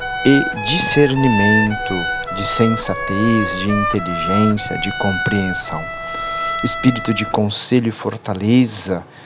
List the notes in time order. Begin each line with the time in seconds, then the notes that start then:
0.00 F#5
0.55 G#5
1.14 A5
1.69 F#5
2.26 E5
2.84 C#5
3.68 D5
3.96 E5
4.56 F#5
5.64 E5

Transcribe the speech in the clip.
e discernimento, de sensatez, de inteligência, de compreensão. Espírito de conselho e fortaleza,